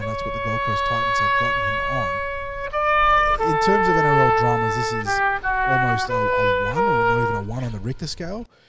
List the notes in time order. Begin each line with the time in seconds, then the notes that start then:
0.00 C#5
2.72 D5
3.38 A4
5.05 G4
5.42 F#4
6.09 B4
6.74 A#4